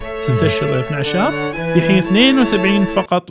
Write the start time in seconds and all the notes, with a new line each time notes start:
0.00 A3 A4 C#5 E5
1.04 D3 D5 F#5
1.29 C#5
1.52 E3 E4 B4 G#5
2.04 A3 C#5 A5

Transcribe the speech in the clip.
6 مهم. اشهر إلى 12 شهر في حين 72 فقط